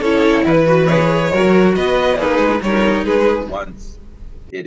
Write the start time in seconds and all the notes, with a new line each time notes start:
0.00 C#4 E4 A4 C#5
0.45 E3 B4
0.66 F#4
0.86 G#4 C#5
1.31 F#3 F#4 A#4
1.75 B3 B4 D#5
2.17 A#3 D#4 G#4 B4
2.38 G#3
2.61 G3 D#4 A#4 C#5
3.03 G#3 G#4 B4